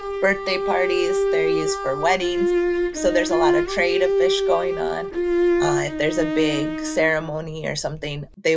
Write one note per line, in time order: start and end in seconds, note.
0.00 2.20 G4
2.20 2.93 F4
2.94 3.29 D#4
3.29 3.65 F4
3.65 5.12 G4
5.13 5.86 F4
5.86 7.32 D#4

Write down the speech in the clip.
birthday parties, they're used for weddings. So there's a lot of trade of fish going on. Uh, if there's a big ceremony or something, they